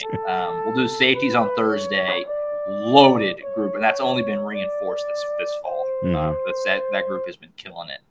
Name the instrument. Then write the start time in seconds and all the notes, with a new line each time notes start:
horn
0.01 A4
1.13 B4
1.67 C#5
2.26 D5
3.41 C#5
4.51 D5
5.65 C5